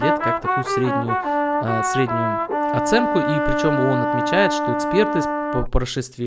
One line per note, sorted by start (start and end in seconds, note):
0.00 0.20 D4
0.20 0.41 E4
0.44 0.65 F#4
0.66 0.85 G4
0.85 1.06 C#4
1.08 1.24 F#4
1.24 1.66 D4
1.66 2.07 F#4
2.07 2.49 E4
2.51 5.66 D4